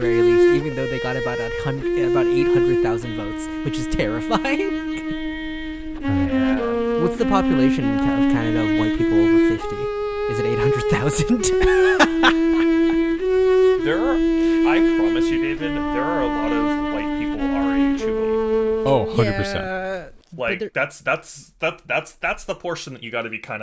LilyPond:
\new Staff \with { instrumentName = "viola" } { \time 4/4 \tempo 4 = 100 f'4 ais'2 f'4~ | f'4 dis'2.~ | dis'2 cis'8 c'8 ais4 | c'4 cis'4 dis'4 e'4 |
gis'2. fis'4 | e'2 fis'4 e'4~ | e'2 d'2~ | d'4 cis'4 a2 | }